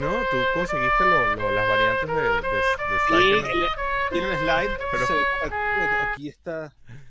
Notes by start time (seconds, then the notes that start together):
0.00 C5
0.68 D5
1.38 C5
2.07 A#4
2.42 C5
2.78 D5
3.42 D#5
3.76 C#5
4.10 C5
4.79 C#5
5.50 G#4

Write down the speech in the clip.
¿no? Tú conseguiste lo- lo- las variantes de, de, de sí, el, tiene el slide, Pero- se ve por aquí, aquí está,